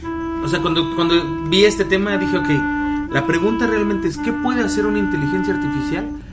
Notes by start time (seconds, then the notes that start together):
0.01 E4
2.07 D4
3.07 E4
4.14 D4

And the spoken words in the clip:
O sea, cuando, cuando vi este tema dije, ok, la pregunta realmente es, ¿qué puede hacer una inteligencia artificial